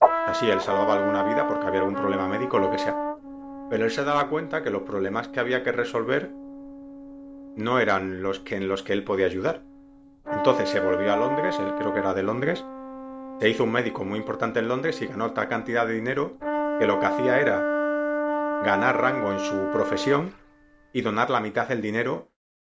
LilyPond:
\new Staff \with { instrumentName = "trombone" } { \time 4/4 \tempo 4 = 95 e'4 d'2 cis'4 | d'4 cis'2.~ | cis'1~ | cis'1~ |
cis'16 d'2. c'8.~ | c'1~ | c'2 d'2~ | d'1 | }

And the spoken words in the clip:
O sea, sí, él salvaba alguna vida porque había algún problema médico o lo que sea. Pero él se daba cuenta que los problemas que había que resolver no eran los que en los que él podía ayudar. Entonces se volvió a Londres, él creo que era de Londres, se hizo un médico muy importante en Londres y ganó tal cantidad de dinero que lo que hacía era ganar rango en su profesión y donar la mitad del dinero